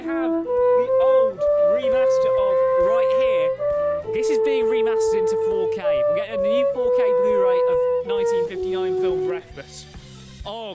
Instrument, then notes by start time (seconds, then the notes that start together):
horn
0.00 E4
0.45 B4
0.86 C5
1.37 D5
1.82 C5
3.58 D5
4.04 A4
5.82 D5
6.30 C#5
6.74 B4
8.06 A#4
8.53 F#4